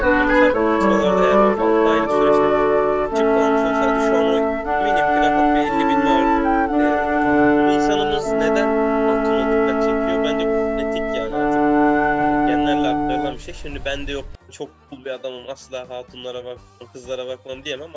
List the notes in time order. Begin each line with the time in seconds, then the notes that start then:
0.00 B3 D4 F#4 B4
0.28 G#4
0.52 A3 E4 A4 C#5
0.80 G3
1.03 F#3 F#4 D5
1.29 G3
1.56 A3 E4 C#5
2.05 D3 F#4 D5
3.09 A3 C#4 E5
4.63 D4 F#5
5.63 C#4 E4 A5
5.92 D4
6.05 E4
6.43 G5
6.67 D4 F#5
7.22 D3
8.22 A3 C#4 E5
11.29 D3 D4 F#5